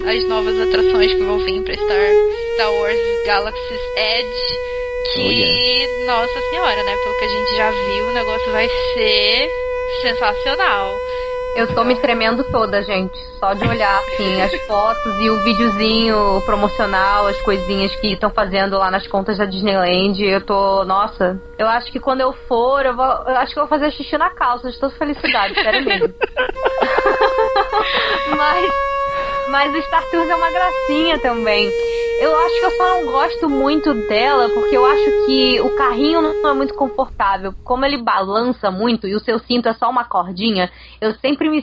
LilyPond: \new Staff \with { instrumentName = "viola" } { \time 4/4 \tempo 4 = 52 fis'4. gis'8 ais'4 b'4~ | b'1~ | b'2.~ b'8. c''16~ | c''8. d''4 c''2 ais'16~ |
ais'1~ | ais'2. c''4 | cis''2 c''4 ais'4~ | ais'4 gis'2. | }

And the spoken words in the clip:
as novas atrações que vão vir pra Star, Star Wars Galaxy's Edge. Que, Oh, nossa senhora, né? Pelo que a gente já viu, o negócio vai ser sensacional. Eu tô me tremendo toda, gente. Só de olhar, assim, as fotos e o videozinho promocional, as coisinhas que estão fazendo lá nas contas da Disneyland. Eu tô, nossa, eu acho que quando eu for, eu, vou, eu acho que eu vou fazer xixi na calça de toda felicidade, sério mesmo. Mas. Mas o Star Tours é uma gracinha também. Eu acho que eu só não gosto muito dela porque eu acho que o carrinho não é muito confortável. Como ele balança muito e o seu cinto é só uma cordinha, eu sempre me